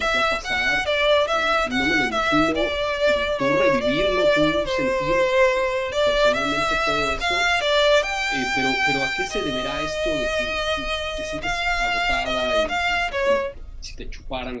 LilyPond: \new Staff \with { instrumentName = "violin" } { \time 4/4 \tempo 4 = 142 e''4 fis''4 d''4 e''4 | fis''4 e''4 d''2 | cis''4 d''2 c''4~ | c''2 d''4 e''4~ |
e''4 f''4 d''4 g''4~ | g''2 dis''2~ | dis''2. f''4~ | f''4 dis''4 f''4 cis''4 | }